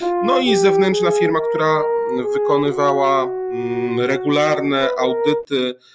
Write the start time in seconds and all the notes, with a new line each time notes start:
0.00 F4
0.45 G4
0.88 G#4
1.33 A#4
2.21 G#4
2.64 F#4
4.79 B4
4.99 A#4